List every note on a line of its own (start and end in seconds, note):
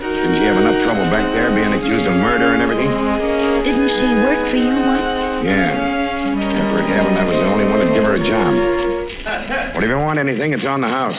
0.00 0.91 D#4
0.00 0.91 F#4
0.00 0.91 A#4
0.00 1.81 F#5
0.91 1.81 C4
0.91 1.82 D#4
0.91 6.37 G#4
1.81 2.72 C#4
1.81 2.73 C#4
1.81 2.68 F5
2.68 3.18 G#3
2.68 3.59 D#5
2.75 3.20 C4
3.18 3.63 A#3
3.18 3.66 C#4
3.63 4.54 B3
3.63 5.44 D#4
3.63 4.55 G#5
4.55 5.45 C4
4.55 5.45 F#5
5.44 7.26 C#4
5.44 6.33 C#4
5.44 6.35 F5
6.33 7.24 G3
6.33 7.28 A#4
6.33 8.16 D#5
7.27 8.18 A3
7.27 8.18 C4
7.27 8.19 C5
8.16 9.12 A#3
8.16 9.09 F4
8.16 9.09 A#4
8.16 9.07 C#5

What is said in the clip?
Didn't she have enough trouble back there being accused of murder and everything? didn't she work for you once? Yeah. After it happened, I was the only one to give her a job. Well, if you want anything, it's on the house.